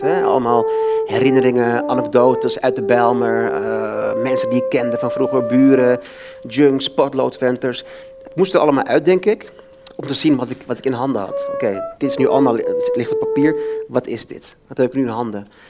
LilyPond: \new Staff \with { instrumentName = "horn" } { \time 4/4 \tempo 4 = 138 g'4 a'4. g'4 fis'8 | d'4 a'4 g'2~ | g'4 c''2 d''4~ | d''2 c''2~ |
c''1~ | c''1~ | c''2 cis''4 e''8 cis''8 | a'4 b'4 a'2 | }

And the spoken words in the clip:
Hè? Allemaal herinneringen, anekdotes uit de Bijlmer. eh, mensen die ik kende van vroeger, buren, junks, potloodventers. Het moest er allemaal uit, denk ik. Om te zien wat ik, wat ik in handen had. Oké, dit is nu allemaal, het ligt op papier. Wat is dit? Wat heb ik nu in handen?